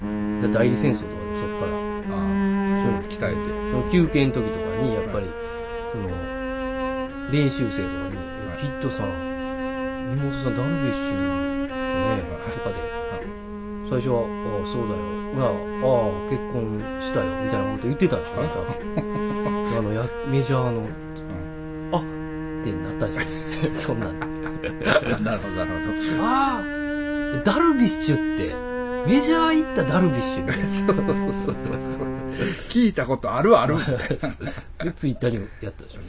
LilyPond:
\new Staff \with { instrumentName = "cello" } { \time 4/4 \tempo 4 = 59 gis,4 gis4 g4 gis4 | a4 ais4 c'4 cis'4 | c'2 cis'4. c'8 | ais4 gis2.~ |
gis8 c'4 ais4 gis4 ais8~ | ais8 dis2.~ dis8~ | dis4 dis'4 d'4 dis'4 | b4 c'4 g4 c4 | }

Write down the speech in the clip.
で代理戦争とかでもそっから、ああ、それ鍛えて。その休憩の時とかに、やっぱり、はいその、練習生とかに、はいキッドさん、妹さんダルビッシュとねはい、とかで、は最初は、ああ、そうだよ。いや、ああ、結婚したよ。みたいなこと言ってたんでしょうね、多分。あの、や、メジャーの、ってなったんでしょ。そんなんで。なるほど、なるほど。ああダルビッシュって、メジャー行ったダルビッシュみたいな。そうそうそうそうそう。聞いたことあるあるで、ツイッターにもやったでしょうね。